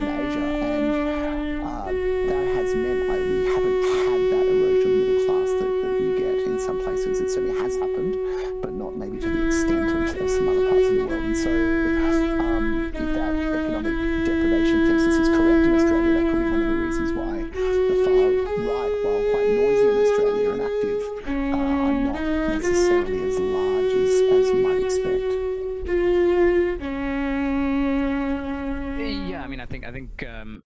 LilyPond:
\new Staff \with { instrumentName = "viola" } { \time 4/4 \tempo 4 = 65 d'2 fis'2~ | fis'1~ | fis'2 e'4 fis'4 | e'2 dis'4 e'4~ |
e'2. fis'4 | gis'2. cis'4 | dis'8 f'8 fis'2. | f'4 cis'2. | }